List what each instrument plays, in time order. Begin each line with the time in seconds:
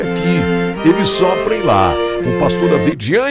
0.00 cello F3, viola C4, violin A4 F5
0.73 cello G3, viola G4, violin A#4 D#5
1.11 cello A3, violin C5
1.46 cello A#3, viola F4, violin A#4 D5
2.19 cello F3, violin A4 C5
2.59 viola D#4